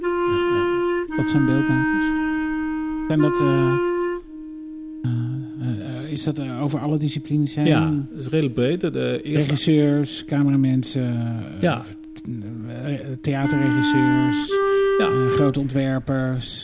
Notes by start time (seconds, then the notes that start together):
0.00 F4
1.08 D#4
3.16 F4
4.21 D#4
13.41 D4
14.48 G4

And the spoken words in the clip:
ja, ja. Wat zijn beeldmakers? Zijn dat. is dat over alle disciplines heen? ja het is redelijk breed. De eerste, Regisseurs, cameramensen, Ja. theaterregisseurs, ja, eh, grote ontwerpers.